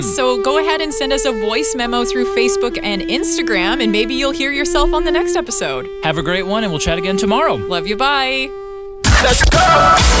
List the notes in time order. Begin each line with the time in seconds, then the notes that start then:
0.00 G4
0.89 A4
1.83 G4
2.69 E4
4.55 F4
5.48 G4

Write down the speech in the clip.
So go ahead and send us a voice memo through Facebook and Instagram and maybe you'll hear yourself on the next episode. Have a great one, and we'll chat again tomorrow. Love you. Bye. Let's go.